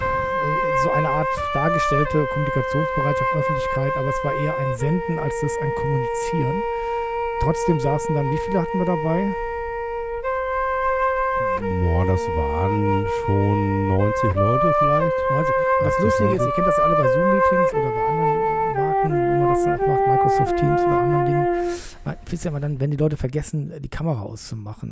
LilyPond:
\new Staff \with { instrumentName = "flute" } { \time 4/4 \tempo 4 = 88 c''2 d''4 c''4~ | c''2. ais'4~ | ais'1~ | ais'2. c''4~ |
c''4 ais'2.~ | ais'8 c''8 d''4 c''2 | d''4 c''4 a'4. g'8 | f'4 g'4 f'2 | }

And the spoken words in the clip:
äh, so eine Art dargestellte Kommunikationsbereitschaft Öffentlichkeit, aber es war eher ein Senden als das ein Kommunizieren. Trotzdem saßen dann, wie viele hatten wir dabei? Boah, das waren schon 90 Leute vielleicht. 90. Und das 80, Lustige ist, 90. ihr kennt das ja alle bei Zoom-Meetings oder bei anderen äh, Marken, wo man das dann auch macht, Microsoft Teams oder anderen Dingen. Man wisst ja immer dann, wenn die Leute vergessen, die Kamera auszumachen.